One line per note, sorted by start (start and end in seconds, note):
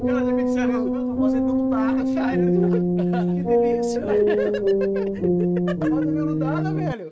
0.00 1.15 B3
1.16 2.31 C4
2.31 3.44 F3
3.44 4.02 A#3
4.04 4.60 G#3
4.60 5.18 G3
5.20 5.76 F3
5.76 6.92 D#3